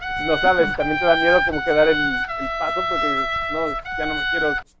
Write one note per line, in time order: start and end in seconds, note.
0.00 0.77 F#5
0.79 1.52 G5
1.52 2.28 F#5
2.28 3.81 E5
3.84 4.61 F#5